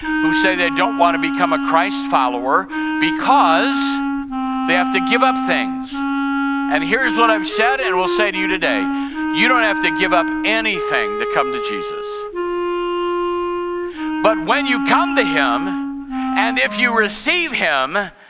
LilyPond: \new Staff \with { instrumentName = "clarinet" } { \time 4/4 \tempo 4 = 112 dis'4 cis'2.~ | cis'4 dis'4 cis'2 | c'2. cis'4~ | cis'4 dis'4 gis'8 fis'8 f'8 dis'8 |
cis'4 dis'2. | gis'2. f'4~ | f'2 dis'4 cis'4~ | cis'2 c'4 gis4 | }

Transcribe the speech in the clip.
who say they don't want to become a Christ follower because they have to give up things. And here's what I've said, and will say to you today you don't have to give up anything to come to Jesus. But when you come to Him, and if you receive Him,